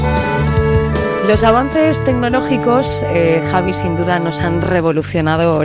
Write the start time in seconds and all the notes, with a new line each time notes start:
0.00 B3 D4 F#4 B4
0.21 G#4
0.44 A3 E4 A4 C#5
0.90 G#3 B4 D5
1.35 A3 A4 C#5
1.82 A2
2.28 D3 D4 F#5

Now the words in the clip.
Los avances tecnológicos, eh, Javi, sin duda nos han revolucionado